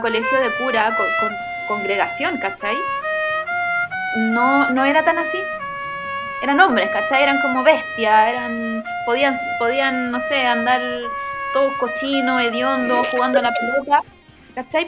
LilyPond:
\new Staff \with { instrumentName = "trumpet" } { \time 4/4 \tempo 4 = 139 ais'8 c''8 d''4 e''4 f''4~ | f''2 cis''4 dis''4 | f''4 fis''4 f''4 dis''4~ | dis''4 cis''2~ cis''8 dis''8~ |
dis''8 f''4 dis''2~ dis''8~ | dis''8 f''2. dis''8~ | dis''4. cis''2 dis''8 | f''4 dis''2 f''4 | }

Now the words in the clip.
colegio de cura, con, congregación, ¿cachai? no, no era tan así. Eran hombres, ¿cachai? Eran como bestias, eran, podían, podían, no sé, andar todos cochinos, hediondos, jugando a la pelota, ¿cachai?